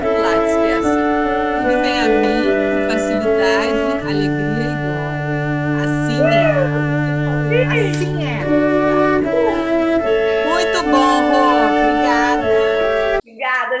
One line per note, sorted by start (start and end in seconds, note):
0.00 0.81 C#4
0.00 0.83 E4
0.00 1.61 A4
0.00 0.80 E5
0.81 1.22 D4
0.81 3.21 D4
0.81 2.41 F#5
1.22 1.62 C#4
1.62 2.02 B3
1.62 3.24 B4
2.02 2.42 A3
2.42 3.21 G3
2.42 4.04 E5
3.21 4.01 A3
3.21 3.99 C#4
3.21 10.03 A4
3.99 8.41 D3
3.99 8.39 D4
3.99 8.40 F#5
8.40 9.21 D4
8.40 9.21 F#4
8.40 9.20 D5
9.21 10.01 C#4
9.21 10.00 E4
9.21 10.81 E5
10.00 10.82 A3
10.00 12.80 A4
10.00 10.83 C#5
10.81 12.42 D4
10.81 12.38 D5
10.81 12.41 F#5
12.38 13.20 A3
12.38 13.18 C#5
12.38 13.20 E5
12.82 13.20 G4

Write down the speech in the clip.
Pilates, que é assim: tudo vem a mim com facilidade, alegria e glória. Assim é. Eu sempre falo isso. Assim é. Muito bom, Rô. Obrigada. Obrigada,